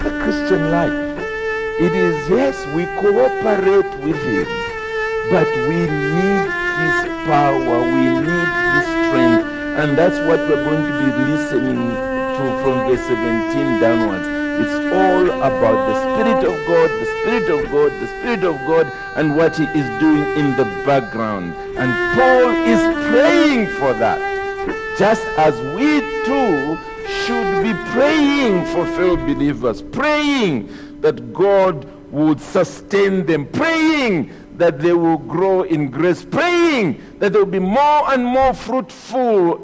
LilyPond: \new Staff \with { instrumentName = "cello" } { \time 4/4 \tempo 4 = 51 d'4 a'4 g'4. a'16 ais'16 | a'4 g'8 f'8 e'4 f'8 e'8 | d'2 c'4 e'4 | d'4 c'4 a'4 g'4~ |
g'2~ g'8 f'8 e'8 d'8 | g'4 a'2 g'8 f'8 | e'4 d'2.~ | d'1 | }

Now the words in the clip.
the Christian life. It is, yes, we cooperate with Him, but we need His power, we need His strength, and that's what we're going to be listening to from verse 17 downwards. It's all about the Spirit of God, the Spirit of God, the Spirit of God, and what He is doing in the background. And Paul is praying for that. Just as we too should be praying for fellow believers, praying that God would sustain them, praying that they will grow in grace, praying that they will be more and more fruitful